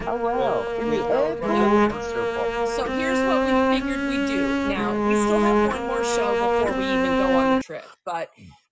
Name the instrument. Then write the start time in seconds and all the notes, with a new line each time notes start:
cello
0.00 A#3
1.43 G#3
1.90 A#3
2.87 C4
3.80 C#4
4.75 G#3
5.71 A#3
6.68 C4